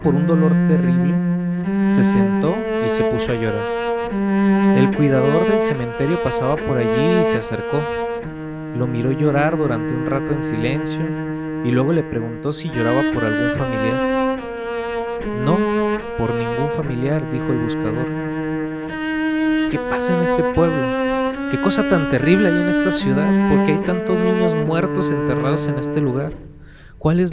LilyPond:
\new Staff \with { instrumentName = "cello" } { \time 4/4 \tempo 4 = 73 f2 g4 a4 | ais4 g4 a4 ais4 | a4 ais4 dis2~ | dis2.~ dis8 dis'8 |
d'8 c'4 ais4 gis4 ais8~ | ais8 dis2~ dis8 dis'4 | b4 c'4 cis'4 d'4 | g4 a4 d2 | }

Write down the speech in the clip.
por un dolor terrible, se sentó y se puso a llorar. El cuidador del cementerio pasaba por allí y se acercó. Lo miró llorar durante un rato en silencio y luego le preguntó si lloraba por algún familiar. No, por ningún familiar, dijo el buscador. ¿Qué pasa en este pueblo? ¿Qué cosa tan terrible hay en esta ciudad? ¿Por qué hay tantos niños muertos enterrados en este lugar? ¿Cuál es